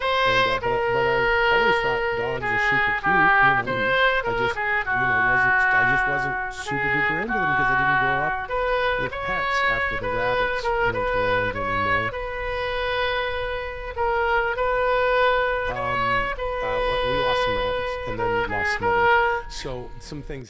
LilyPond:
\new Staff \with { instrumentName = "oboe" } { \time 4/4 \tempo 4 = 99 c''4 ais'2. | gis'4 g'4 c''4 ais'8 gis'8 | fis'2. gis'4 | fis'2 b'4 cis''4~ |
cis''8 b'4 ais'8 b'4 cis''4 | b'2. ais'4 | b'2 cis''4 b'4~ | b'2 ais'8 gis'8 ais'4 | }